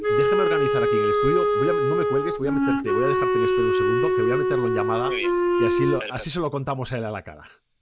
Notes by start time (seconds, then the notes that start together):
0.00 G#4
2.40 C#4
2.84 F#4
5.20 F4